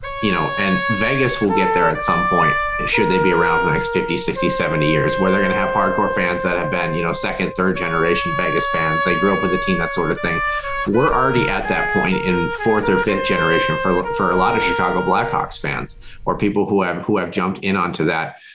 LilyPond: \new Staff \with { instrumentName = "oboe" } { \time 4/4 \tempo 4 = 124 cis''2. a'4 | d''2 ais'2~ | ais'4 c''2.~ | c''1 |
cis''1~ | cis''4 d''4 cis''8 b'8 ais'4 | gis'4 ais'4 gis'8 ais'8 c''4~ | c''4 ais'2. | }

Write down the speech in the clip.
you know, and Vegas will get there at some point, should they be around for the next 50, 60, 70 years, where they're going to have hardcore fans that have been, you know, second, third generation Vegas fans. They grew up with the team, that sort of thing. We're already at that point in fourth or fifth generation for, for a lot of Chicago Blackhawks fans or people who have who have jumped in onto that.